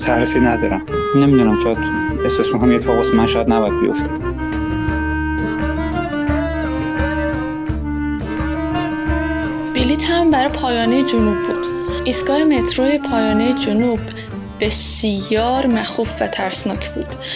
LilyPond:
\new Staff \with { instrumentName = "clarinet" } { \time 4/4 \tempo 4 = 139 dis'2 gis'4 g'8 f'8 | dis'4 g'4 gis'8 g'4. | gis'8 f'8 d'8 dis'16 f'16 dis'2~ | dis'2 d'4 dis'4~ |
dis'2 d'4 dis'4~ | dis'1~ | dis'4 f'2. | fis'4 f'8 dis'8 cis'2 | }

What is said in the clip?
ترسی ندارم. نمی‌دونم شاید احساس می‌کنم یه اتفاق من شاید نباید بیفته. بلیتم برای پایانه جنوب بود. ایستگاه مترو پایانه جنوب بسیار مخوف و ترسناک بود.